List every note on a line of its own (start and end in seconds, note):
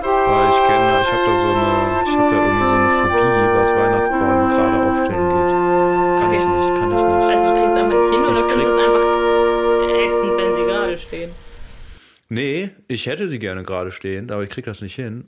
0.00 1.02 E4
0.00 1.05 G4
0.00 2.05 C5
0.00 1.04 G5
1.03 1.53 F4
1.03 4.10 F4
1.03 3.07 A5
1.53 2.04 E4
2.05 2.56 D4
2.05 4.09 D5
2.59 3.10 C4
3.08 4.10 A#3
3.08 5.11 G5
4.09 5.09 C4
4.09 5.11 E4
4.09 7.90 C5
5.09 6.87 F3
5.09 10.98 F4
5.09 6.89 A5
6.90 7.90 A3
6.90 7.90 F5
7.90 10.95 A#3
7.90 10.95 A#4
7.90 10.95 D5